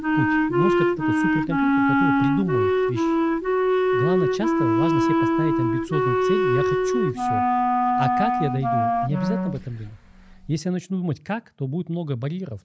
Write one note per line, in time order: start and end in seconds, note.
0.00 0.49 D#4
0.49 0.95 F4
0.95 1.45 D#4
1.46 2.44 C#4
2.44 2.92 F#4
2.92 3.41 E4
3.41 4.39 F#4
4.39 5.86 E4
5.89 7.12 F#4
7.13 8.60 B3
8.60 9.07 A#3
9.07 9.56 F#3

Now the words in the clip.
путь. Мозг это такой суперкомпьютер, который придумает вещи. Главное, часто важно себе поставить амбициозную цель. Я хочу и все. А как я дойду, не обязательно об этом думать. Если я начну думать как, то будет много барьеров.